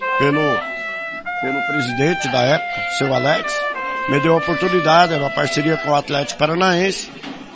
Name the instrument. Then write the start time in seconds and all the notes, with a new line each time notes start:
trumpet
0.01 C5
0.32 D5
0.61 E5
1.25 F5
1.87 G5
2.50 F5
3.13 E5
3.43 D5
3.74 C5
4.36 D5
4.99 E5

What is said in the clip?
pelo, pelo presidente da época, seu Alex. Me deu a oportunidade, era uma parceria com o Atlético Paranaense